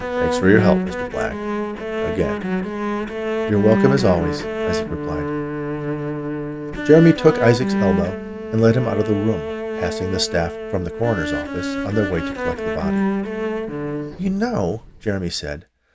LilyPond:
\new Staff \with { instrumentName = "cello" } { \time 4/4 \tempo 4 = 136 b4 fis4 b8 a8 gis4 | a4 gis8 fis8 gis4 a4 | g4 fis8 d8 a4 d4~ | d2.~ d16 d'8.~ |
d'16 b4 g4 a4.~ a16~ | a1~ | a4 d'4 cis'4 d'8 cis'8 | b8 a8 g4 a4 d4 | }